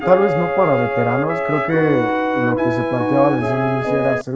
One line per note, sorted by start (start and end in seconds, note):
0.00 1.70 C#4
0.00 1.70 G#4
0.00 1.71 C#5
0.00 1.27 F5
1.28 1.69 E5
1.69 2.57 D#4
1.69 2.55 F#4
1.69 3.40 B4
1.69 2.54 F#5
2.55 2.97 E4
2.55 2.96 E4
2.55 4.21 G#5
2.96 3.39 D#4
2.96 3.39 F#4
3.39 3.81 C#4
3.39 4.21 G#4
3.39 3.82 E5
3.82 4.21 B3
3.82 4.21 D#5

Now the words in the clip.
tal vez no para veteranos. Creo que lo que se planteaba desde un inicio era hacer